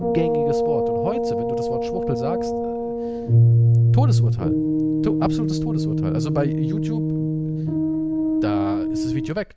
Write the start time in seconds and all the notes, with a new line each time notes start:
0.00 A#3
3.27 A#2
4.41 D#3
7.67 D#4